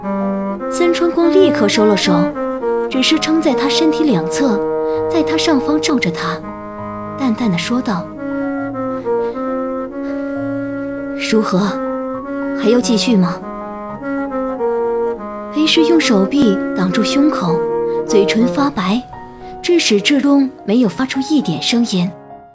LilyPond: \new Staff \with { instrumentName = "bassoon" } { \time 4/4 \tempo 4 = 103 g4 c'4 d'4 dis'8 d'8 | c'8 ais8 gis4 ais4 dis4~ | dis2. gis4~ | gis2 cis'4 c'8 ais8 |
c'4 cis'2. | c'4 cis'4 fis4 gis4 | cis'8 c'8 ais4 gis4 ais8 c'8 | cis'4 c'4 ais4 dis8 f8 | }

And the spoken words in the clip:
森川光立刻收了手。只是撑在他身体两侧，在他上方罩着他，淡淡的说道：“如何，还要继续吗？”裴氏用手臂挡住胸口，嘴唇发白，至始至终没有发出一点声音。